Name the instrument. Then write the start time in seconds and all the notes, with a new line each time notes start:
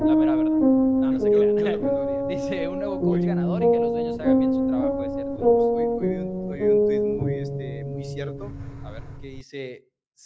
tuba
0.00 D#4
0.60 C4
1.19 G#3
1.82 C#4
3.01 F3
3.59 A#3
4.24 C4
4.79 C#4
5.41 A#3
6.00 F#3
6.59 G#3
7.19 C#3